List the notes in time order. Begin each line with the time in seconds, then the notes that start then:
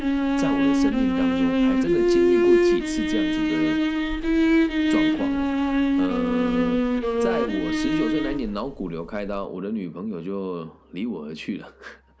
0.00 C#4
0.92 C4
1.86 F4
2.80 D#4
4.23 E4
4.69 D#4
5.17 C#4
6.09 B3
7.02 A#3
7.48 D#4